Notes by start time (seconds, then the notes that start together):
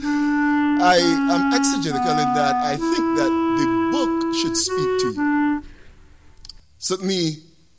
0.00 D4
0.97 C#4
1.87 B3
2.77 E4
4.65 F#4
5.14 D4